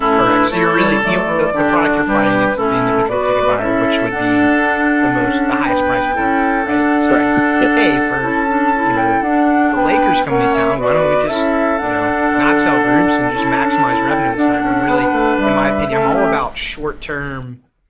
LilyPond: <<
  \new Staff \with { instrumentName = "flute" } { \time 4/4 \tempo 4 = 117 a'8 b'8 cis''4 d''2 | b'4 a'4 d''4 e''4 | fis''2. g''4~ | g''4 fis''2. |
a''4. g''8 fis''4 g''4 | fis''8 e''8 d''4 e''4 fis''4~ | fis''2 a''4. g''8 | fis''2 e''2 | }
  \new Staff \with { instrumentName = "oboe" } { \time 4/4 e'4 a'2 g'8 fis'8 | g'4 e'4 b'4 a'4~ | a'2. b'4 | a'1~ |
a'2. b'4 | cis''4 b'4 a'2~ | a'1~ | a'4 b'2 a'8 g'8 | }
  \new Staff \with { instrumentName = "clarinet" } { \time 4/4 cis'8 d'8 e'4 a4 d'4~ | d'4 cis'4 fis'4 e'4 | d'1 | e'4 d'2. |
e'8 d'8 e'4 d'2 | cis'4 fis'4 e'4 d'4~ | d'2 e'8 d'8 e'4 | d'2. cis'4 | }
  \new Staff \with { instrumentName = "bassoon" } { \time 4/4 a,4 a8 g8 fis8 e8 d4 | g4 a4 b4 cis'4 | d'2 cis'4 b4 | cis'4 d'2. |
cis'2 d'4 b4 | ais4 b4 cis'4 d'4 | d4 d'4 cis'2 | d'8 cis'8 b8 a8 g4 a4 | }
>>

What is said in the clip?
Correct. So you're really the, the the, product you're fighting against is the individual ticket buyer, which would be the most the highest price point, right? Saying, Correct. Yep. Hey, for you know the Lakers coming to town, why don't we just you know not sell groups and just maximize revenue this night? When really, in my opinion, I'm all about short term